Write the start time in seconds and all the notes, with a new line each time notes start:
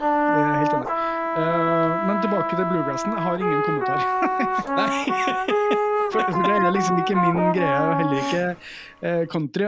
0.00 D4
0.88 E4
3.40 G#4
3.80 F#4
4.65 C#4
5.08 F#4
5.48 G#4
6.11 F#4
6.32 F4
6.74 F#4
7.14 F4
7.36 D#4
7.56 C#4